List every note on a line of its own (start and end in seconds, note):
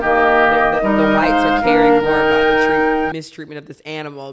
0.00 0.82 D#3
0.00 0.82 A#3
0.00 0.81 G4
0.00 1.20 D#5
0.82 1.22 G3
0.82 1.62 D#4
0.82 1.20 A#4
1.20 1.62 G#3
1.20 1.61 C5
1.20 2.01 F5
1.61 2.01 A#3
1.61 2.02 D4
1.61 3.12 A#4
2.01 3.12 D#3
2.01 3.12 D#4
2.01 3.12 G5